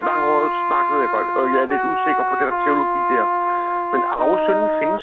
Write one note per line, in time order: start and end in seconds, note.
0.01 1.68 F4
1.70 2.49 F#4
2.49 4.16 F4
4.17 5.00 D#4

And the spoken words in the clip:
langhåret snak, ved jeg godt, og jeg er lidt usikker på det der teologi der. Men arvesynden findes,